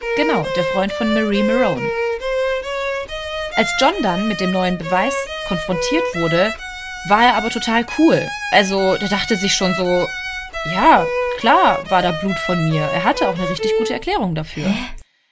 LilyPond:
\new Staff \with { instrumentName = "violin" } { \time 4/4 \tempo 4 = 137 ais'4 c''4 d''4 c''4 | ais'4 c''4 cis''4 dis''4 | f''4 dis''2 cis''4 | dis''4 b'4 e''4 fis''4~ |
fis''2 gis''2 | fis''2 e''8 fis''4. | e''4 b'4 cis''4 dis''4 | e''4 cis''4 b'8 cis''8 a'4 | }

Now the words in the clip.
Genau, der Freund von Marie Marone. Als John dann mit dem neuen Beweis konfrontiert wurde, war er aber total cool. Also, der dachte sich schon so, ja, klar war da Blut von mir. Er hatte auch eine richtig gute Erklärung dafür.